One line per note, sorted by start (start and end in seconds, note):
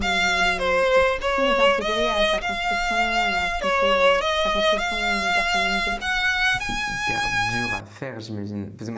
0.01 0.58 F5
0.58 1.18 C5
1.21 1.81 C#5
1.81 2.41 D#5
2.41 3.61 F5
3.61 4.21 C#5
4.21 4.78 D#5
4.78 5.98 F5
6.01 6.59 F#5
6.59 7.79 G#5